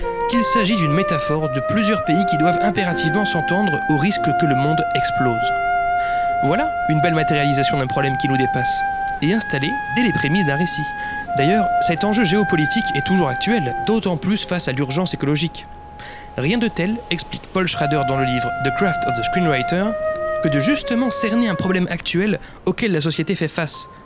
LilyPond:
\new Staff \with { instrumentName = "flute" } { \time 4/4 \tempo 4 = 88 ais'8 c''8 d''4 dis''4 f''4 | g''2 f''2~ | f''2.~ f''8 g''8~ | g''4. gis''2~ gis''8~ |
gis''8 f''4 g''2~ g''8~ | g''8 gis''2.~ gis''8~ | gis''2 f''2~ | f''4 dis''4. cis''4. | }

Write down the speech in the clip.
qu'il s'agit d'une métaphore de plusieurs pays qui doivent impérativement s'entendre au risque que le monde explose. Voilà une belle matérialisation d'un problème qui nous dépasse, et installée dès les prémices d'un récit. D'ailleurs, cet enjeu géopolitique est toujours actuel, d'autant plus face à l'urgence écologique. Rien de tel, explique Paul Schrader dans le livre The Craft of the Screenwriter, que de justement cerner un problème actuel auquel la société fait face,